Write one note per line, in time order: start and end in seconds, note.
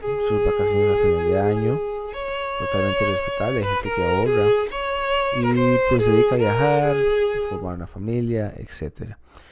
0.00 2.13 G#4
2.13 3.62 C#5
3.62 3.83 B4
3.83 4.25 A#4
4.25 4.68 G#4
4.71 5.42 C#5
5.42 5.53 A#4
5.56 5.98 C5
5.98 6.39 G#4
6.39 6.81 A#4
6.82 7.67 G#4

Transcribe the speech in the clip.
sus vacaciones a final de año, totalmente respetable. Hay gente que ahorra y pues se dedica a viajar, formar una familia, etcétera.